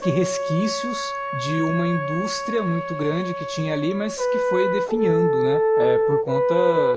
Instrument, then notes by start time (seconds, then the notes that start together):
horn
0.00 C#5
4.17 B4
4.89 A4
6.27 B4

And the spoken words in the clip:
que resquícios de uma indústria muito grande que tinha ali, mas que foi definhando, né? É, por conta